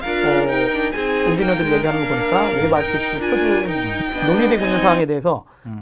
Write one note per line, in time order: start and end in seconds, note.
0.00 0.47 D4
0.00 0.48 F4
0.00 0.93 A#4
0.00 0.45 F5
0.47 0.93 D#4
0.47 0.71 D#4
0.47 0.91 G5
0.73 0.93 D4
0.91 1.39 C4
0.91 1.84 D#4
0.91 1.38 G#4
0.91 1.37 G#5
1.38 1.61 A#3
1.38 4.11 A#4
1.38 1.84 G5
1.61 1.84 G#3
1.84 2.76 A#3
1.84 2.76 D4
1.84 2.75 F5
2.75 3.20 D#4
2.75 3.19 D#4
2.75 3.20 G5
3.19 3.64 D4
3.19 3.65 F4
3.19 3.67 G#5
3.65 4.11 D#4
3.65 4.58 G5
4.12 4.58 B3
4.12 4.57 D4
4.12 5.01 D#5
4.57 5.01 C4
4.57 5.01 D#4
4.57 5.01 G#5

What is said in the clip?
어, 엔지니어들 얘기하는 거 보니까 WebRTC 표준 음. 논의되고 있는 사항에 대해서 음.